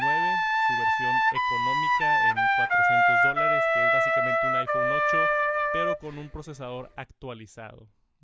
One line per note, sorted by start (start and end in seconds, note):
0.00 1.33 A5
1.34 2.00 B5
2.00 2.33 A5
2.35 2.68 G5
2.69 3.35 F5
3.35 4.66 E5
4.66 5.99 D5